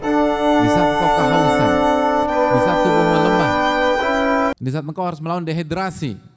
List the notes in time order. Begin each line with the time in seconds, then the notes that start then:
0.00 D4 A4 F#5
1.16 C4
2.27 B3 B4 G5
2.83 A3
3.40 B3
4.00 C#4 E4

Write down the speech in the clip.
Di saat engkau kehausan. Di saat tubuhmu lemah. Di saat engkau harus melawan dehidrasi.